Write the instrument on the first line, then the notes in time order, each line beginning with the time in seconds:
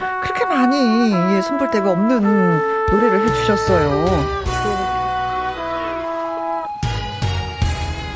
trombone
0.00 F#4
1.11 E4
2.23 A4
3.89 G4
4.45 F#4
5.56 E4